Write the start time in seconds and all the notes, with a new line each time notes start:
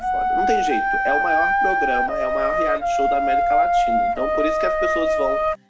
0.00 F#5
0.69 G5
2.07 D#5
2.79 F5
4.15 D#5